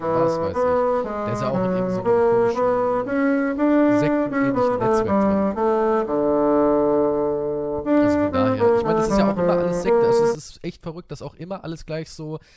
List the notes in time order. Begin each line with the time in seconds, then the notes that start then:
0.00 E3
0.53 B3
1.03 G#3
1.51 F#3
2.03 A#3
2.53 B3
3.05 C#4
3.56 D4
4.30 C#4
4.53 B3
4.79 A3
5.06 G3
5.54 A3
6.06 D3
7.84 D4
8.31 C4
8.58 A#3
8.82 A3
9.08 G3
9.35 F3
9.84 A#3